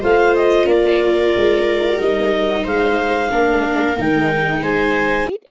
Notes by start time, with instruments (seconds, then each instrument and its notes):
0.00 tuba A3, viola F4 C5, clarinet F5
0.35 clarinet D#5
0.66 tuba A#3, viola A#4, clarinet D5
1.36 tuba G#3
1.97 tuba G3, viola D#4, clarinet D#5
2.63 tuba G#3, viola C5, clarinet F5
3.30 tuba A#3, viola D4 A#4
3.96 tuba D#3, viola D#4, clarinet G5
4.61 tuba G#3, viola C5, clarinet G#5